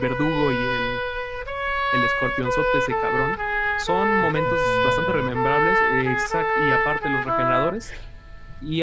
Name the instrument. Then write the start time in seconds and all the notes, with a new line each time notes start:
oboe
0.00 B4
1.46 C#5
2.43 B4
2.89 A4
3.37 G#4
3.86 A4
4.34 B4
5.34 A4
6.04 G#4
6.30 A4
7.01 G#4
7.25 E4